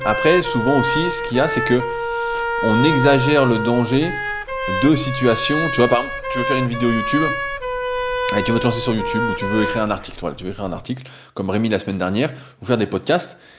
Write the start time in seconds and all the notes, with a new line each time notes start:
0.00 C5
0.43 A#4
1.33 A4
1.78 A#4
4.00 G#4
4.47 C5
4.92 C#5
6.22 C5
6.72 C#5
7.60 B4
8.97 A#4
9.39 B4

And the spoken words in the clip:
Après, souvent aussi, ce qu'il y a, c'est que on exagère le danger de situations. Tu vois, par exemple, tu veux faire une vidéo YouTube, et tu veux te lancer sur YouTube, ou tu veux écrire un article, tu veux écrire un article, comme Rémi la semaine dernière, ou faire des podcasts,